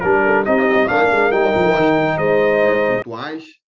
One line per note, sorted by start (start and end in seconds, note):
0.00 0.46 G3
0.00 0.45 D4
0.00 0.43 A#4
0.00 0.24 A#4
0.24 0.46 A4
0.45 0.89 C4
0.45 0.88 D#4
0.45 0.90 G4
0.45 0.88 D#5
0.88 1.11 A#3
0.88 1.31 D4
0.88 2.16 A#4
0.88 1.31 F5
1.11 1.31 G#3
1.31 1.53 G3
1.31 3.02 D#4
1.31 2.18 G5
1.55 1.74 F3
1.74 2.18 D#3
2.16 3.02 G#3
2.16 3.02 C5
2.16 3.02 D#5